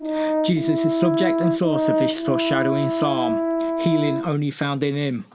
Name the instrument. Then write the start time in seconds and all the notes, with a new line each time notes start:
horn
0.00 D#4
0.55 E4
1.61 D#4
2.14 E4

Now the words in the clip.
Jesus is subject and source of this foreshadowing psalm. Healing only found in him.